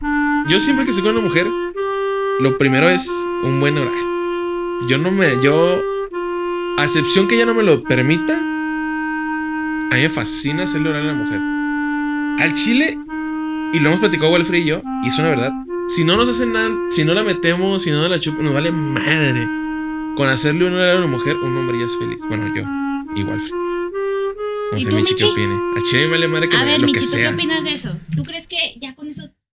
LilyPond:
\new Staff \with { instrumentName = "clarinet" } { \time 4/4 \tempo 4 = 69 d'8 dis'8 f'4 g'4 c'8 f'8~ | f'2 g'4 f'4~ | f'4 dis'2. | d'2. dis'4~ |
dis'4 c'4 f'2~ | f'4 dis'2. | f'4. dis'8 cis'8 dis'8 f'8 g'8 | gis'8 fis'8 f'2. | }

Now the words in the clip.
Yo siempre que estoy con una mujer, lo primero es un buen oral. Yo no me. Yo. A excepción que ella no me lo permita, a mí me fascina hacerle oral a la mujer. Al chile, y lo hemos platicado Walfrey y yo, y es una verdad. Si no nos hacen nada, si no la metemos, si no la chupamos, nos vale madre. Con hacerle un oral a una mujer, un hombre ya es feliz. Bueno, yo, y Walfrey. No ¿Y sé, tú, Michi, ¿qué Michi? opine? Al chile me vale madre que A me- ver, lo que Michito, ¿qué sea. opinas de eso? ¿Tú crees que ya con eso